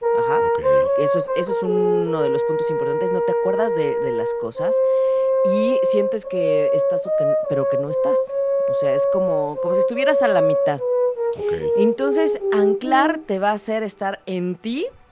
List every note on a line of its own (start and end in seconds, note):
0.01 0.62 A#4
0.62 0.83 C5
0.83 1.24 C#5
1.26 1.47 C5
1.47 1.64 A#4
1.64 2.05 G#4
2.05 4.53 A#4
4.55 6.21 C5
6.23 7.03 C#5
7.03 7.44 D#5
7.44 7.85 C#5
7.86 8.26 C5
8.26 9.50 C#5
9.54 9.92 C5
9.92 10.75 C#5
10.77 11.15 B4
11.15 11.36 A#4
11.38 11.59 G#4
11.59 11.97 A#4
11.97 12.39 G#4
12.39 12.81 G4
12.83 13.24 D#4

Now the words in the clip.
Ajá. Ok. Eso es, eso es uno de los puntos importantes. No te acuerdas de, las cosas y sientes que estás, o que, pero que no estás. O sea, es como, como si estuvieras a la mitad. Okay. Entonces, anclar te va a hacer estar en ti